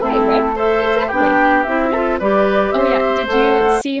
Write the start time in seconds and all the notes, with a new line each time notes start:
0.00 A3 C4 E4 A4
0.55 A4 C5 E5
1.06 B3 D4 G4 G5
1.63 C4 E4 E5
1.92 F4 A4
2.19 G3 G4 B4 D5
2.71 C4 E5
2.77 C5
3.26 A3 A4 F#5